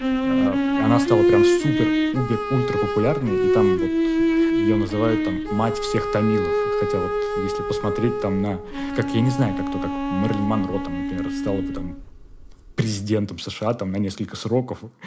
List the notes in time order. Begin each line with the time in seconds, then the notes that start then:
0.00 C4
0.52 C#4
1.06 F4
1.59 D#4
2.14 G#4
3.27 F#4
3.77 E4
4.90 D#4
5.45 G#4
8.71 C#4